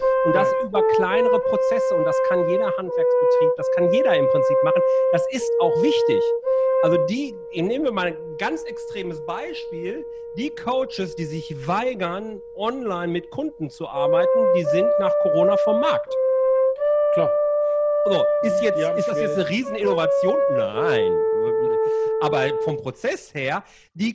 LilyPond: \new Staff \with { instrumentName = "horn" } { \time 4/4 \tempo 4 = 84 c''4 a'8 b'8 c''2 | b'4 c''2~ c''8 ais'8~ | ais'4 c''4 ais'2~ | ais'1~ |
ais'2.~ ais'8 c''8~ | c''8 d''2 c''4 d''8~ | d''2.~ d''8 cis''16 b'16 | cis''4 a'2. | }